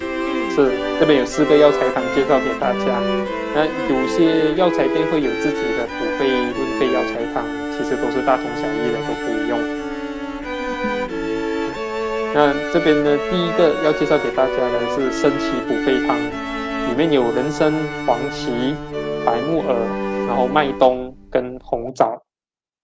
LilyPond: <<
  \new Staff \with { instrumentName = "violin" } { \time 4/4 \tempo 4 = 92 c''4 d''4 e''4 f''8 e''8 | d''4 c''2 b'4 | g''8 fis''8 g''4 a''8 g''8 fis''4~ | fis''1 |
g''4 a''2 fis''4 | e''4 fis''4 d''4 e''4 | fis''4 e''4 fis''2~ | fis''4 d''4 b'2 | }
  \new Staff \with { instrumentName = "violin" } { \time 4/4 g'2 c''2 | b'2 a'4 gis'4 | a'4 b'4 cis''4 a'4~ | a'1 |
b'4 a'4 cis''4 d''4 | cis''2 b'4 a'4~ | a'1~ | a'4 fis'4 g'2 | }
  \new Staff \with { instrumentName = "viola" } { \time 4/4 e'4 d'4 g'4 c'4 | g'8 fis'8 e'2.~ | e'4 d'4 e'4 d'4~ | d'1~ |
d'4 e'4 a'2~ | a'4 fis'2 e'4 | d'4 cis'4 d'2~ | d'4 a4 d'2 | }
  \new Staff \with { instrumentName = "cello" } { \time 4/4 c'4 b4 c'8 b8 a4 | g4 a8 b8 c'8 d'8 e'4 | cis'4 b4 a4 d'4~ | d'4 d4 d'4 cis'4 |
b4 cis'4 a4 d'4 | a4 ais4 b4 cis'4 | d'4 a4 d2~ | d2 g2 | }
>>